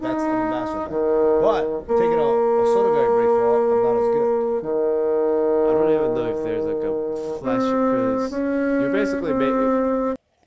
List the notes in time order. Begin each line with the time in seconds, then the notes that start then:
0.00 D#4
0.89 D#3
1.87 A#3
4.62 D#3
7.42 C4
8.30 C#4
9.26 C4